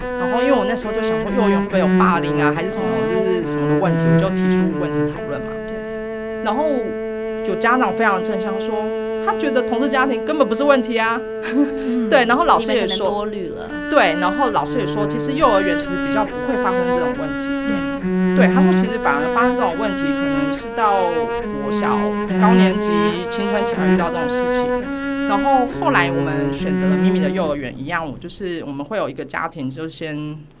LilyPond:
\new Staff \with { instrumentName = "cello" } { \time 4/4 \tempo 4 = 70 b4 a8 g8 fis8 d8 a4 | d8 e8 fis8 d8 a2~ | a1~ | a1 |
d'4 d4 d'8 cis'8 b4 | cis'4 fis4 b4 cis'4 | ais4 gis4 fis8 gis8 ais8. fis16 | b4 cis'4 cis4 fis4 | }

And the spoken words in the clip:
然后因为我那时候就想说，幼儿园会不会有霸凌啊，还是什么，就是什么的问题，我就提出问题讨论嘛。对。然后有家长非常正向说，他觉得同志家庭根本不是问题啊。对。然后老师也说多虑了。对。然后老师也说，其实幼儿园其实比较不会发生这种问题。对。对，他说其实反而发生这种问题，可能是到国小高年级青春期还遇到这种事情。对。然后后来我们选择了咪咪的幼儿园，一样，我就是我们会有一个家庭，就先